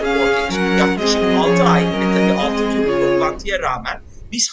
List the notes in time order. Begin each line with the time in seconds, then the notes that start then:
0.00 C#4 G#4 F5
0.49 F#3 A#4 F#5
0.96 G#3 C4 G#4 D#5
1.20 F#3
1.43 F3 C#4 C#5
1.70 D#5
1.92 F#3 A#4
2.40 G#3 C4 G#4
2.83 C#3 F4 C#5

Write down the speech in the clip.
ortaya çıktı. Yaklaşık 6 ay ve tabii 6 tur toplantıya rağmen biz